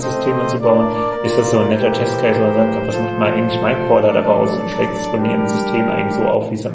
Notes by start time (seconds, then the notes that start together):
0.00 A3 C4 C5 D#5
0.58 A#3 D4 D5
1.11 A#4
1.19 F4
1.71 E3 G4 C5
2.88 F3 F4 A4
4.04 F#3 D4 D5
5.15 G3 G4 A#4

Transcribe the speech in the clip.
Systeme zu bauen, ist das so ein netter Testcase, wo man sagen kann, was macht mal eigentlich mein Crawler daraus und schlägt es bei mir im System eigentlich so auf, wie es am